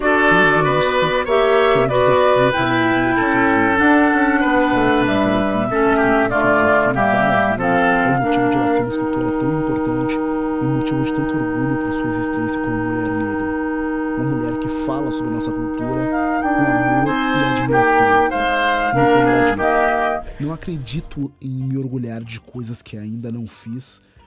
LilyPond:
<<
  \new Staff \with { instrumentName = "flute" } { \time 4/4 \tempo 4 = 95 d''2 e''4 d''4 | g''2 fis''2 | e''2 d''4 e''4 | f''2 g''2~ |
g''1~ | g''1~ | g''4. f''8 g''4 gis''4 | g''4 f''2 dis''4 | }
  \new Staff \with { instrumentName = "oboe" } { \time 4/4 a'4 b'4 cis''4 b'4~ | b'4 a'2 b'4~ | b'4 a'8 g'8 f'4 g'4 | a'4 ais'2.~ |
ais'1~ | ais'1~ | ais'2. c''4 | g'4 c''4 ais'8 gis'8 g'4 | }
  \new Staff \with { instrumentName = "clarinet" } { \time 4/4 fis'2 g'4 fis'4 | e'2 d'2~ | d'4 cis'4 a4 ais4 | c'4 d'4 dis'2~ |
dis'1~ | dis'1~ | dis'1~ | dis'2 d'4 ais4 | }
  \new Staff \with { instrumentName = "bassoon" } { \time 4/4 d'4 b4 ais4 b4 | e'4 cis'4 d'8 cis'8 b8 a8 | g4 a4 d4 g4 | f4 ais4 dis2~ |
dis1~ | dis1~ | dis4 dis'4 d'4 c'4 | ais4 gis4 ais4 dis4 | }
>>